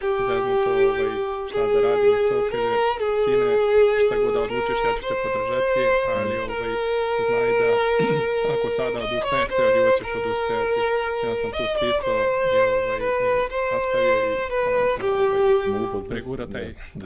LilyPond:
\new Staff \with { instrumentName = "violin" } { \time 4/4 \tempo 4 = 120 g'2. gis'4~ | gis'4 ais'4 gis'2~ | gis'4 ais'4 c''2~ | c''4 ais'2.~ |
ais'2 dis''8 cis''8 c''4 | ais'2. dis''8 d''8 | c''2 b'4 c''4~ | c''4 b'4 g'2 | }